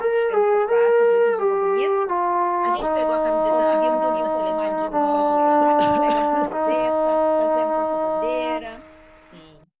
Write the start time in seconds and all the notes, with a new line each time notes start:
0.00 A#4
0.32 G#4
0.68 A#4
1.38 G4
2.08 F4
2.81 D#4
4.91 D4
6.51 D#4